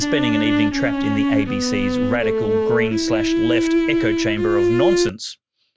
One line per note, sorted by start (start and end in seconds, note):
0.00 0.71 D4
0.71 1.44 C#4
1.46 2.20 B3
2.20 2.91 A3
2.91 4.37 E4
4.37 5.09 F4